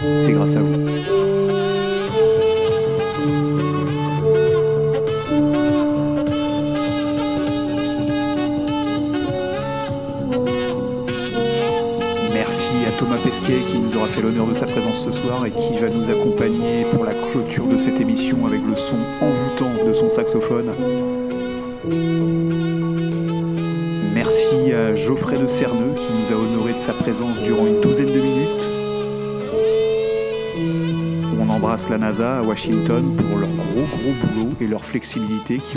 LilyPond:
\new Staff \with { instrumentName = "tuba" } { \time 4/4 \tempo 4 = 57 d4 g4 a4 d4 | a4 d'2.~ | d'8. cis'4 b4 ais4~ ais16~ | ais8. fis4 b4 ais8 gis8 ais16~ |
ais8. c'4 cis'8 b8 a4 b16~ | b8. e2~ e16 a4 | b2 gis2 | a4 e4 fis4 e4 | }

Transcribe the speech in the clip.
c'est grâce à vous. Merci à Thomas Pesquet qui nous aura fait l'honneur de sa présence ce soir et qui va nous accompagner pour la clôture de cette émission avec le son envoûtant de son saxophone. Merci à Geoffrey de Cerneux qui nous a honoré de sa présence durant une douzaine de minutes. On embrasse la NASA à Washington pour leur gros gros boulot et leur flexibilité qui